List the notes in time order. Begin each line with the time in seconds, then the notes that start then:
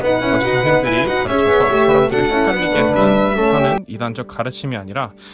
0.00 B3 D#4 B4 F#5
0.20 C#4 E4
0.42 D#4 F#4
0.63 B3 D#4
0.83 E4 G#5
1.06 D#4 F#4 F#5
1.26 C#4 G#4 C#5 E5
1.47 B3
1.68 A3 G4
1.87 B4
2.09 D4 F#4 A4 F#5
2.30 C#4 E4
2.50 B3 D4 B4
2.72 A3
2.94 G3 E5
3.34 A3 C#4 A4
3.58 G4